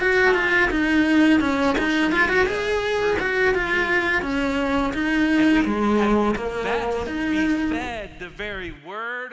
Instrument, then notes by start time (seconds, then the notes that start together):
cello
0.00 F#4
0.34 F4
0.70 D#4
1.40 C#4
1.78 D#4
2.11 F4
2.28 F#4
2.46 G#4
3.19 F#4
3.54 F4
4.22 C#4
4.93 D#4
5.64 G#3
6.36 A#3
7.06 D#4